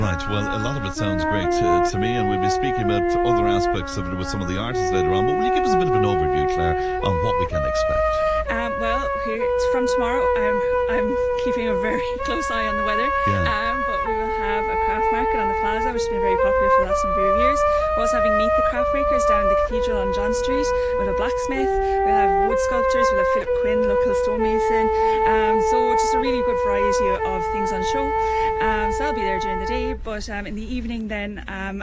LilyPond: \new Staff \with { instrumentName = "flute" } { \time 4/4 \tempo 4 = 64 cis'4 dis'8 f'8 fis'4 f'4 | cis'4 fis'2~ fis'8 b'8 | dis''4 cis''4 b'2~ | b'4 cis''2 a'4~ |
a'4 ais'8 c''8 d''4 dis''4 | d''4 b'2 g'4 | c''4 b'4 a'2 | b'4 a'2. | }